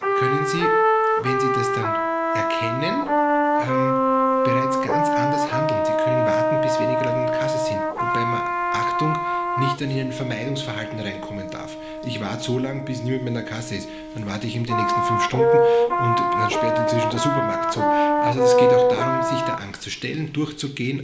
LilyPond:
\new Staff \with { instrumentName = "trombone" } { \time 4/4 \tempo 4 = 98 g'4 a'4 g'4 e'4~ | e'4 d'4 c'2 | d'4 dis'2.~ | dis'4 f'2. |
dis'1~ | dis'1 | f'4 ais4 f'4 dis'4 | e'4 d'4 b4 e'4 | }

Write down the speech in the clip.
können sie, wenn sie das dann erkennen, ähm, bereits ganz anders handeln. Sie können warten, bis weniger Leute in der Kasse sind. Wobei man, Achtung, nicht dann in ein Vermeidungsverhalten reinkommen darf. Ich warte so lange, bis niemand mehr in der Kasse ist. Dann warte ich ihm die nächsten fünf Stunden und dann sperrt inzwischen der Supermarkt zu. Also es geht auch darum, sich der Angst zu stellen, durchzugehen,